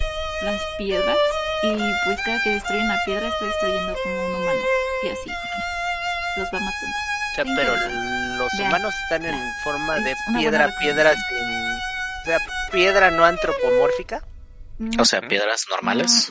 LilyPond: \new Staff \with { instrumentName = "violin" } { \time 4/4 \tempo 4 = 137 dis''2 d''4 dis''4 | f''4 g''4 f''4 dis''4~ | dis''4 c''2. | f''2. gis''4~ |
gis''4 f''4 g''2~ | g''4 gis''2. | fis''1 | gis''8 fis''8 e''4. dis''16 cis''16 b'4 | }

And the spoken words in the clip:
las piedras y pues cada que destruye una piedra está destruyendo como un humano y así los va matando. O sea, Está pero los Vean, humanos están en forma de piedra, piedra sin. O sea, piedra no antropomórfica. Mm, O sea, piedras normales.